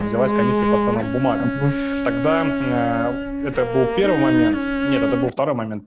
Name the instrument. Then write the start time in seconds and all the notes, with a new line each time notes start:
cello
0.00 G#3
1.01 C#4
3.53 A#3
4.03 D#4
4.53 C#4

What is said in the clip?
взялась комиссия по ценным бумагам. Угу. Тогда э, это был первый момент. Нет, это был второй момент.